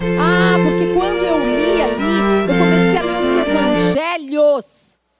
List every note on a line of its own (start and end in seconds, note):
0.00 0.97 F3
0.00 2.01 F4
0.00 0.99 A4
0.00 0.99 C5
0.97 1.46 A#3
0.97 2.48 A#4
0.97 1.98 D5
1.49 1.97 A3
1.97 2.45 G3
1.97 2.48 G4
1.97 2.47 E5
2.45 2.94 F3
2.45 2.97 C4
2.45 2.99 A4
2.45 2.97 F5
2.98 3.22 A#3
2.98 3.21 A#3
2.98 3.45 F4
2.98 3.95 D5
3.21 3.47 A3
3.21 3.45 C4
3.45 3.73 G3
3.45 3.95 D4
3.45 3.70 A#4
3.73 3.95 F3
3.73 3.95 A4